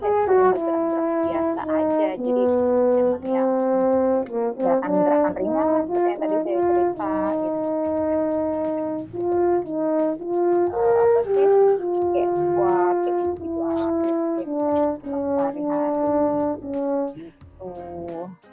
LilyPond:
\new Staff \with { instrumentName = "horn" } { \time 4/4 \tempo 4 = 112 gis'8 fis'8 e'2 dis'4 | b2 c'2 | ais8 c'8 d'4 dis'4 f'8 dis'8 | f'4 dis'2.~ |
dis'4 f'4 dis'4 f'4 | ais'4 g'4 f'2~ | f'4 e'2 d'4 | cis'4 d'2 cis'4 | }